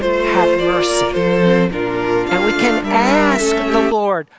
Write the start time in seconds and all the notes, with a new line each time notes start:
0.00 A3 F4 C5
0.58 A#3 D5
0.88 A#4
1.13 F3 A4 C5
1.42 C4
1.69 A#2 D4 F4 A#4
2.26 A#3 F5
2.54 A3
2.82 G3 A#4 E5
3.38 A3 C#4 A4
3.66 G4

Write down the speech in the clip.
have mercy. And we can ask the Lord